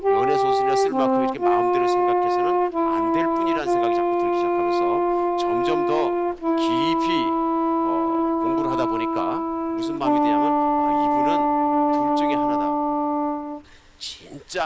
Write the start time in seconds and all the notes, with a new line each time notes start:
0.00 G4
0.89 C4
1.36 F4
2.69 E4
3.60 F4
6.37 E4
9.99 D4